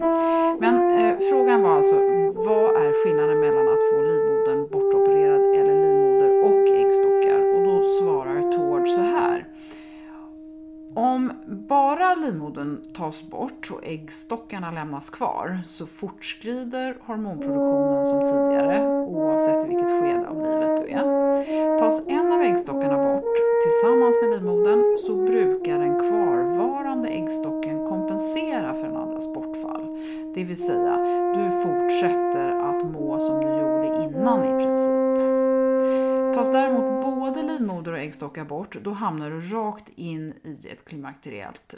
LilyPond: \new Staff \with { instrumentName = "horn" } { \time 4/4 \tempo 4 = 51 e'8 f'8 g'4 a'2 | g'2. f'4 | dis'1~ | dis'2~ dis'8. cis'4~ cis'16~ |
cis'16 dis'8 f'8 dis'8 cis'8 dis'8 f'8 cis'8 ais'16~ | ais'8. gis'8 fis'8 f'4 dis'4~ dis'16~ | dis'2 f'2 | dis'4 c'2. | }